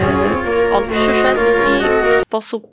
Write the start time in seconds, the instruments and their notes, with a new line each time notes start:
0.00 double bass C#4, cello F4, viola G#4, flute C#5
0.23 double bass C4
0.43 double bass A#3, viola A#4
0.88 double bass A3, cello F#4, viola C5, flute D#5
1.34 double bass A#3, cello F4, viola A#4, flute C#5
1.61 double bass C#4
1.79 double bass C4, cello F#4, viola A4, flute D#5
2.01 double bass A#3, viola A#4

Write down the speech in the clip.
on przyszedł i w sposób